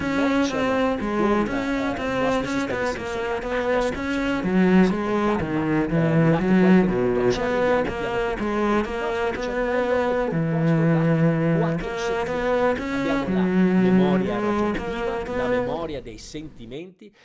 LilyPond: \new Staff \with { instrumentName = "cello" } { \time 4/4 \tempo 4 = 122 cis'4 c'4 gis4 cis'4 | c'4 cis'8 b8 ais4 b4 | cis'4 fis4 gis4 dis4 | e4 fis4 b,4 b4 |
ais4 gis4 ais4 b4~ | b4 e2. | ais4 b4 cis'4 fis4~ | fis4 gis4 ais4 b4 | }